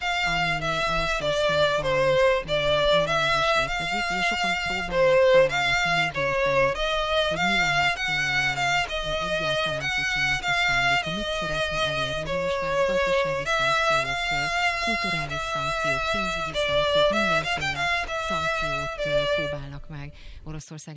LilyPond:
\new Staff \with { instrumentName = "violin" } { \time 4/4 \tempo 4 = 98 f''4 e''4 d''4 c''4 | d''4 e''4 f''2 | c''4 f''4 cis''4 dis''4 | f''4 fis''4 f''8 dis''4. |
fis''4 f''4 dis''2 | cis''2 e''4 f''4~ | f''4 e''2 d''4 | e''8 f''16 g''16 f''8 e''4. d''4 | }